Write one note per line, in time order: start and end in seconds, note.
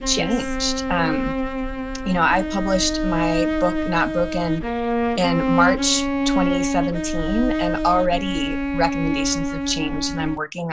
0.01 2.31 C4
2.31 4.62 D#4
4.62 5.20 A#3
5.21 5.77 C4
5.77 6.92 C#4
6.93 8.08 D#4
8.09 10.37 C#4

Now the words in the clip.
changed. Yes. Um, you know, I published my book, Not Broken, in March 2017, and already recommendations have changed, and I'm working